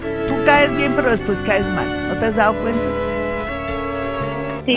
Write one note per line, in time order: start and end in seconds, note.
0.00 1.16 C#4
0.00 1.15 E4
0.00 0.59 A4
0.00 1.17 E5
0.59 1.17 G4
1.18 2.32 D4
1.18 3.46 D4
1.18 2.33 F#4
1.18 2.31 F#5
2.31 3.47 G#3
2.31 3.47 B4
2.31 4.61 E5
3.46 4.61 A#3
3.46 4.61 C#4
3.46 4.61 C#5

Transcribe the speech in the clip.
tú caes bien, pero después caes mal. ¿No te has dado cuenta? Sí.